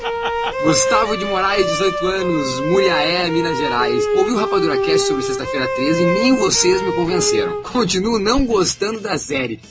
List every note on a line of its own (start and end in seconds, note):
0.00 0.52 A#4
0.52 1.05 C5
1.05 2.14 D5
2.17 3.25 C5
3.25 3.79 A#4
3.79 4.33 G#4
4.33 5.41 G4
5.41 6.50 C5
6.53 7.07 A#4
7.09 7.63 G#4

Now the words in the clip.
Gustavo de Moraes, 18 anos, Mulhaé, Minas Gerais. Ouvi o Rapadura Cast sobre sexta-feira 13 e nem vocês me convenceram. Continuo não gostando da série.